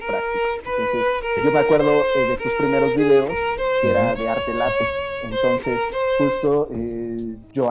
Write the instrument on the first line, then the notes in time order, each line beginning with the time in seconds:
violin
0.00 A#4
0.65 B4
1.21 A#4
1.78 C5
2.38 A#4
2.97 G#4
3.28 A#4
3.57 C5
4.15 C#5
5.31 C5
5.63 A#4
5.92 C5